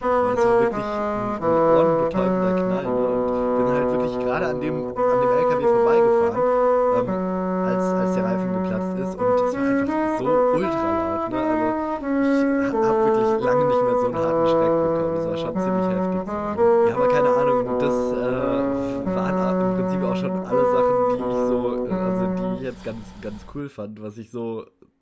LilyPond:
\new Staff \with { instrumentName = "bassoon" } { \time 4/4 \tempo 4 = 85 b8 ais8 gis4 e4 fis4 | b,2. b4 | ais4 b4 fis2~ | fis4 b8 cis'8 dis'8 b8 e'4 |
dis'4 cis'4 a4 b4 | e2 fis4 gis8 ais8 | b4 b,4 cis4 fis4~ | fis4 b4 b,4 fis4 | }